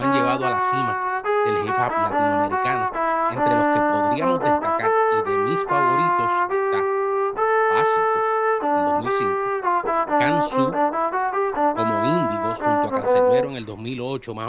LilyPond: \new Staff \with { instrumentName = "trombone" } { \time 4/4 \tempo 4 = 143 cis'4 fis'2 gis'4 | fis'8 e'8 d'4 fis'4 e'4 | d'2 c'8 d'8 e'8 a'8~ | a'8 g'4 f'2 g'8~ |
g'4. a'2~ a'8~ | a'8 d'4 g'4. f'8 e'8 | d'4 c'8 d'8 e'8 fis'8 g'8 d'8 | e'2 d'8. c'16 b4 | }